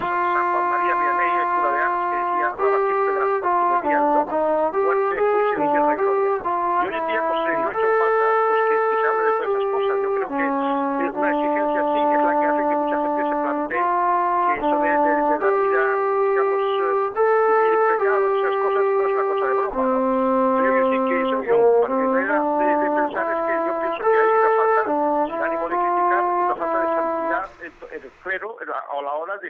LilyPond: \new Staff \with { instrumentName = "trombone" } { \time 4/4 \tempo 4 = 70 f'2. g'4 | f'8 d'8 dis'8 g'8 gis'8 d'8 g'8 f'8 | e'4 a'2 g'4 | cis'4 d'2. |
f'4 d'4 g'2 | a'4 g'2 c'4~ | c'4 ais8 c'8 d'4 e'4 | a'4 d'8 e'8 f'4 e'4 | }